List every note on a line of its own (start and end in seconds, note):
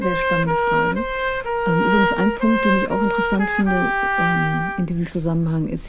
0.00 0.46 C5
0.46 0.94 A#4
0.94 1.43 C5
1.44 2.39 A#4
2.39 2.88 C5
2.89 3.38 A#4
3.38 3.62 G#4
3.65 4.87 G4